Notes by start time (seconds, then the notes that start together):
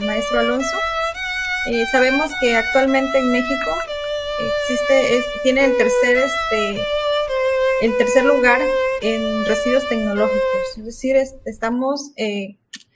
0.00 D5
0.59 E5
1.14 F#5
1.71 G5
2.29 F#5
2.87 E5
3.86 D5
5.59 B4
6.14 E5
6.76 D5
7.28 C5
7.86 B4
8.43 C5
9.01 D5
10.15 C5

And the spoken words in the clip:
maestro Alonso. Eh, sabemos que actualmente en México existe, tiene el tercer, este, el tercer lugar en residuos tecnológicos. Es decir, estamos eh,